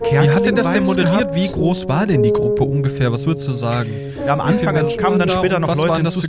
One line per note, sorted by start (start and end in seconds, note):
0.00 0.52 A#3
0.52 1.00 C4
1.00 1.52 C#4
1.58 2.10 F#3
2.12 2.59 G#3
2.59 4.15 C#3
4.17 4.43 C#4
4.43 4.70 B3
4.71 4.96 A#3
4.96 5.20 G#3
5.20 6.24 F#3